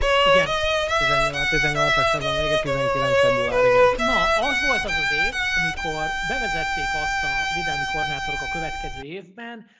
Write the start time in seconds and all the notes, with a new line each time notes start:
0.01 C#5
0.46 D#5
0.88 E5
1.33 F#5
1.74 E5
2.21 D#5
2.65 C#5
3.51 B4
3.98 E5
4.41 F#5
4.87 G5
5.32 F#5
5.76 G5